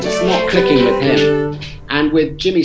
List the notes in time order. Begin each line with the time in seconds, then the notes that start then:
0.00 F#3 A3 D5
0.06 A4
0.27 C5
0.51 G3 B3 G4 B4
0.79 C4
1.03 D3 D4 A4